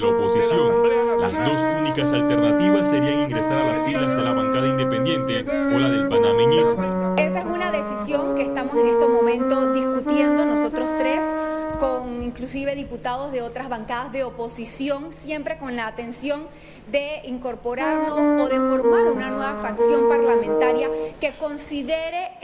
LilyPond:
\new Staff \with { instrumentName = "bassoon" } { \time 4/4 \tempo 4 = 91 ais2 dis'4 d'4~ | d'4 dis'4 c'2~ | c'16 cis'4 ais4 fis4 gis8.~ | gis16 cis4 ais4 c'4 d'8.~ |
d'16 dis'2 dis4.~ dis16~ | dis1~ | dis2. dis'8 d'8 | c'8 ais8 gis4 ais4 dis4 | }